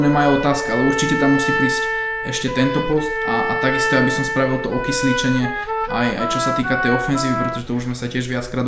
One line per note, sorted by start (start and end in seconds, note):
0.00 0.49 B4
0.50 2.46 A4
2.46 2.96 B4
2.96 4.68 A4
4.71 5.42 B4
5.42 5.66 G#4
5.66 5.88 A4
5.88 6.13 B4
6.17 6.62 E4
6.62 7.11 F#4
7.12 7.62 E4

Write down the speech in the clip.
nemá je otázka, ale určite tam musí prísť ešte tento post a, a takisto aby som spravil to okyslíčenie aj, aj čo sa týka tej ofenzívy, pretože to už sme sa tiež viackrát